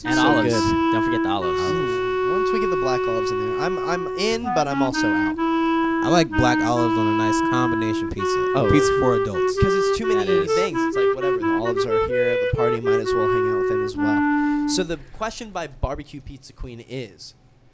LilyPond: \new Staff \with { instrumentName = "clarinet" } { \time 4/4 \tempo 4 = 129 dis'4 e'2 fis'4~ | fis'1~ | fis'4. b8 cis'8 dis'4 e'8~ | e'4. dis'4 e'4.~ |
e'4. fis'4 g'4. | fis'8 g'4 fis'8 g'8 a'8 e'8 g'8 | fis'8 e'8 fis'16 g'16 a'8 b'4 a'8 g'8 | fis'2 d'2 | }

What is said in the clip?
It's and so olives. good. Don't forget the olives. Olives. Ooh, once we get the black olives in there, I'm I'm in, but I'm also out I like black olives on a nice combination pizza. Oh, a pizza for adults. because it's too That many is. things. It's like whatever. The olives are here at the party. Might as well hang out with them as well. So the question by Barbecue Pizza Queen is: